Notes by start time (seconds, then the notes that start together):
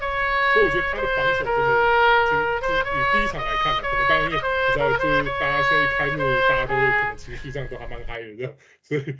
0.00 C#5
0.97 C5
1.45 A#4
2.61 C5
2.84 C#5
3.37 D#5
3.82 C#5
4.31 D#5
4.42 C5
4.79 A#4
4.99 C5
5.24 C#5
6.18 C5
6.68 G#4